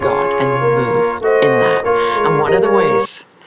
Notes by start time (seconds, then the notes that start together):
0.00 C#4 F4 G#4 C#5
0.60 A#3 A#4
1.20 A3 F#4 C5 D#5
1.83 A#3 F4 A#4 C#5
2.14 G#3
2.46 G3 A#3 D#5
2.63 C#5